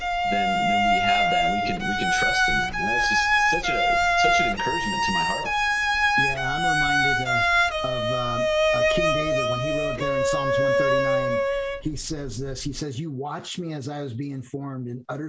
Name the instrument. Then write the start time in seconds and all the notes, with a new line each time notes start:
violin
0.00 F5
1.79 F#5
2.73 G#5
3.63 F5
4.57 A#5
5.45 G#5
6.36 F#5
7.25 F5
7.70 D#5
9.99 C#5